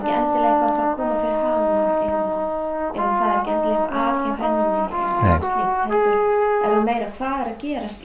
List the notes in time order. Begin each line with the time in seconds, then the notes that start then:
0.00 D4
0.97 D#4
2.97 F4
3.46 D#4
3.89 C#4
4.40 D#4
4.91 F4
5.41 F#4
5.89 G#4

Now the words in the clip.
ekki endilega eitthvað að fara að koma fyrir hana eða, eða það er ekki endilega eitthvað að hjá henni eða eitthvað slíkt heldur er það meira hvað er að gerast